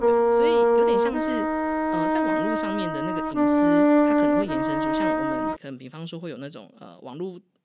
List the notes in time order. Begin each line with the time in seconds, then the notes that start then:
0.00 A#3
1.12 D#4
3.34 D4
4.46 D#4